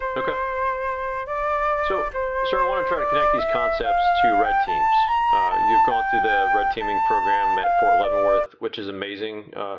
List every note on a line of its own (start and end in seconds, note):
0.00 1.26 C5
1.26 2.10 D5
2.13 2.97 C5
2.97 3.38 D5
3.38 3.80 E5
3.83 4.44 F5
4.44 4.65 G5
4.66 5.07 A5
5.07 5.49 A#5
5.50 5.90 A5
5.90 6.75 G5
6.79 7.62 A5
7.62 8.02 F5
8.02 8.45 D5